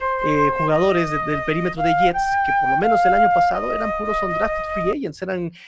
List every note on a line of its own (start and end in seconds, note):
0.00 0.70 C5
0.70 1.76 D#5
1.76 2.12 F5
2.12 2.82 G5
2.82 3.52 F5
3.52 4.93 D#5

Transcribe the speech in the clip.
eh, jugadores del perímetro de Jets, que por lo menos el año pasado eran puros undrafted free agents, eran